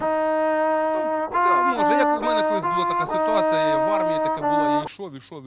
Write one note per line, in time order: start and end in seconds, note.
0.00 1.31 D#4
1.33 1.76 F4
1.76 2.20 D4
2.21 2.62 D#4
2.62 3.06 F4
3.10 4.40 D#4
4.40 4.84 D4